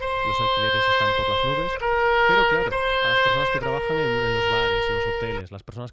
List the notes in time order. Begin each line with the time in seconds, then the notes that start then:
0.00 C5
1.80 A#4
2.71 C5
3.61 A#4